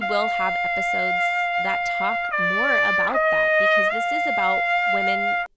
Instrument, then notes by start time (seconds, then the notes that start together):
trumpet
0.00 F5
2.31 D5
3.13 D#5
3.90 F5